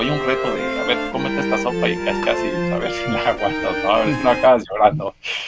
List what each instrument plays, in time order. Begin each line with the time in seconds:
0.00 cello C4, viola G4, violin C5 E5
0.28 cello A#3
0.56 cello A3, viola C4, violin F5
0.84 viola D4
1.11 cello G3, viola E4, violin A#4 G5
1.67 cello F3, viola F4, violin A4 A5
1.95 cello G3, violin A#4
2.24 cello A3, violin C5
2.52 cello F3
2.81 cello A#3, violin D5 F5
3.37 viola D#4, cello D#4, violin A#4 G5
3.62 cello D4
3.93 cello C4, violin C5 G#5